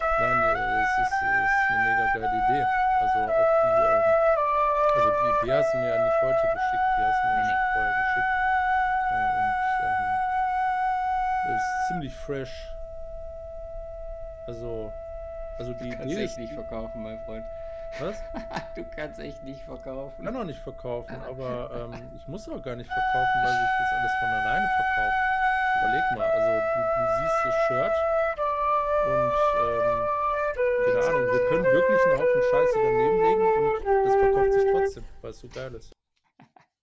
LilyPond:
\new Staff \with { instrumentName = "flute" } { \time 4/4 \tempo 4 = 55 e''8 fis''8 g''4 fis''4 e''4 | d''4 e''4 fis''2~ | fis''2. e''4~ | e''1~ |
e''1~ | e''4 fis''2. | e''2 d''2 | b'4 c''8 b'8 a'4 g'4 | }